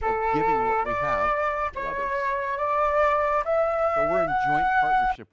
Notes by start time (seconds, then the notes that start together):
0.01 A4
0.85 D5
1.75 C#5
2.57 D5
3.44 E5
4.27 F#5